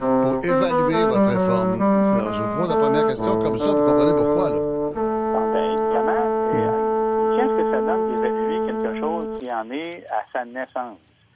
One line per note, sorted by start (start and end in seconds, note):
0.00 0.41 C3
0.47 0.68 C4
0.68 0.91 B3
0.91 1.13 A3
1.13 1.32 G3
1.32 1.77 F#3
1.78 2.23 G3
2.23 2.67 G#3
2.67 3.12 A3
3.17 3.57 A2
3.57 4.92 D3
4.94 9.40 A3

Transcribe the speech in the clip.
pour évaluer votre réforme? Je vous pose la première question. Comme ça, vous comprenez pourquoi, là? Ah, ben, évidemment. Hmm. Qu'est-ce que ça donne d'évaluer quelque chose qui en est à sa naissance?